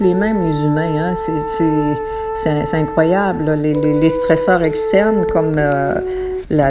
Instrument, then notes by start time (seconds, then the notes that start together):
horn
0.00 A4
3.71 B4
4.61 A4
5.57 F#4